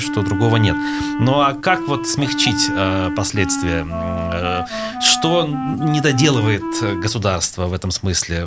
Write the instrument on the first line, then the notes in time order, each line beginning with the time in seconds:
clarinet
0.00 D4
1.63 E4
2.20 D4
3.31 C#4
3.87 A3
4.39 B3
4.68 A3
4.91 B3
5.48 C4
5.75 B3
6.05 C4
6.30 D4
6.57 E4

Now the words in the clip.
что другого нет. Ну а как вот смягчить э, последствия? Э, что не доделывает государство в этом смысле